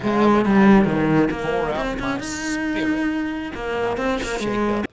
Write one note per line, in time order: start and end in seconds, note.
0.02 0.45 G#3
0.45 0.85 G3
0.85 1.29 D#3
1.31 1.75 A#3
1.75 1.98 C4
1.99 2.19 C#4
2.19 3.52 D#4
3.54 3.97 A#3
3.97 4.19 C4
4.23 4.39 A#3
4.39 4.83 G#3